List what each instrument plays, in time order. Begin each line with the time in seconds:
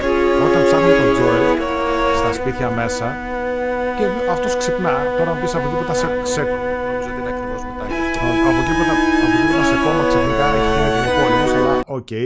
0.00 cello C#4, viola F4, violin G#4 C#5
0.83 viola E4
1.20 cello B3
1.57 cello A#3, violin C#5 F#5
2.35 cello B3, viola D#4, violin B4
7.88 viola E4, cello E4, violin G#5
8.67 cello D#4
9.51 cello C#4, violin C#5
9.86 cello B3
10.25 cello A3, violin F#5
11.05 cello B3, viola D#4, violin B4
11.44 violin F#4